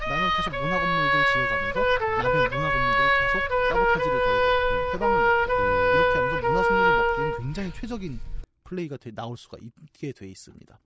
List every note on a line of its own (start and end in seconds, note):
0.00 0.50 D#5
0.52 1.74 C#5
1.74 1.99 B4
1.99 2.23 A4
2.23 2.48 B4
2.51 3.49 C#5
3.49 3.73 B4
3.73 3.97 A#4
3.97 4.97 B4
5.00 5.47 A#4
5.47 6.42 B4
6.42 7.41 A#4